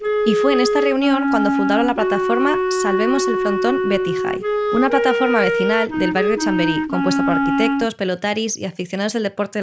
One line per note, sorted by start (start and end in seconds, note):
0.00 0.97 G#4
0.97 1.95 C#4
1.95 4.40 F#4
4.40 4.89 G#4
4.89 5.87 A#4
5.88 6.13 D#4
6.14 6.36 G#4
6.36 6.85 D#4
6.89 7.86 C#4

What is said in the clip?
Y fue en esta reunión cuando fundaron la plataforma Salvemos el Frontón Betty High, una plataforma vecinal del barrio de Chamberí, compuesta por arquitectos, pelotaris y aficionados del deporte de